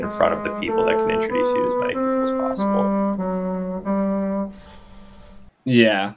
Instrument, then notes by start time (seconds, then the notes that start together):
bassoon
0.00 G#3
0.66 A3
1.28 B3
1.92 C4
2.56 G3
3.17 F#3
3.84 G3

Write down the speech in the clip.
in front of the people that can introduce you to as many people as possible yeah